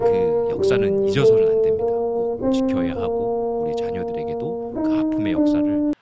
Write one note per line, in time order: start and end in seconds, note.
0.00 0.57 A#3
0.58 1.17 G3
1.19 1.78 A3
1.78 2.38 A#3
2.41 2.95 C4
2.95 4.73 A#3
4.75 5.34 D#4
5.35 5.93 D4